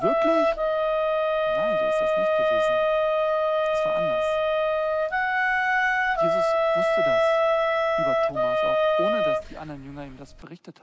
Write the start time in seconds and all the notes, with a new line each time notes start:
0.00 E5
0.56 D#5
5.10 F#5
6.16 E5
8.34 D#5